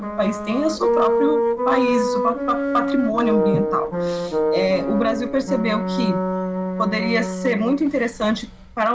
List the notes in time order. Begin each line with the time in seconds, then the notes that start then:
0.00 G#3
0.79 A#3
1.55 B3
2.34 C#4
3.12 D#3
3.90 F3
4.29 D#3
4.67 C#3
5.46 F#3